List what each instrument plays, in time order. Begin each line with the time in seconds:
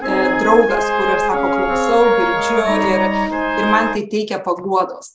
0.00 bassoon C4, saxophone D#4, oboe G#4, clarinet G#5
0.66 bassoon G#3, saxophone G#4, oboe C5
1.31 bassoon C#4, oboe C#5, clarinet F5
1.68 bassoon C4
1.97 bassoon A#3, saxophone A#4
2.33 bassoon G#3
2.64 bassoon G3, saxophone D#4, clarinet A#5
3.29 bassoon G#3, oboe C5, clarinet G#5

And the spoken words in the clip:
draugas kurio sako klausau girdžiu ir ir man tai teikia paguodos.